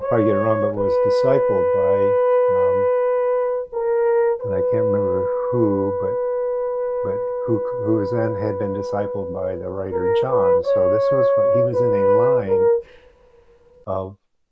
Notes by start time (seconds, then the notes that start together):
0.00 C#5
0.76 B4
3.72 A#4
4.39 B4
9.91 A#4
10.28 B4
10.63 C#5
11.72 B4
12.47 A#4